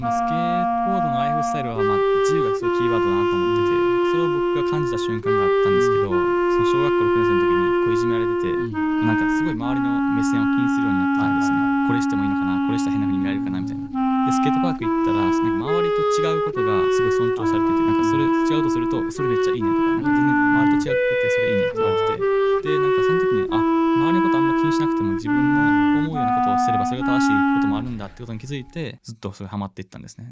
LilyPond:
\new Staff \with { instrumentName = "clarinet" } { \time 4/4 \tempo 4 = 69 ais2 g'4 f'4~ | f'2 g'4 f'4~ | f'2 dis'4 cis'4~ | cis'1 |
c'4 e'4 gis'4 fis'4 | e'2 fis'8 e'8 d'4 | b'4 a'8 g'8 fis'4 e'4~ | e'4 d'4 b4 cis'4 | }